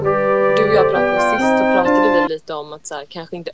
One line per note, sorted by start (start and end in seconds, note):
0.00 0.69 G3
0.00 1.16 G4
0.00 0.70 B4
0.00 0.93 D5
0.70 0.94 A3
0.70 0.92 C5
0.92 1.37 B3
0.92 1.38 D5
0.92 1.84 G5
1.16 1.39 F4
1.37 1.83 C4
1.37 1.85 D#4
1.37 2.27 C5
1.84 2.27 D4
1.84 2.27 F4
1.84 2.27 A5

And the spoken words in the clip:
du och jag pratade sist så pratade vi lite om att så här, kanske inte